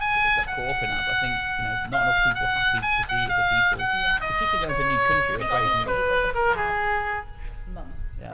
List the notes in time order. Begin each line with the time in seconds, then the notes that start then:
0.00 G#5
0.47 F#5
1.91 F5
2.34 F#5
2.81 G#5
3.08 F#5
3.28 F5
3.78 F#5
4.20 D#5
4.67 C#5
5.40 D#5
5.86 B4
6.34 A#4
6.55 G#4